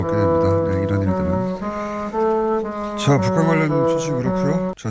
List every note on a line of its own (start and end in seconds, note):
0.00 1.05 E3
1.05 1.57 F#3
1.60 2.11 G#3
2.11 2.62 A3
2.62 3.14 G#3
3.15 3.67 F#3
3.67 4.20 E3
4.24 4.73 F#3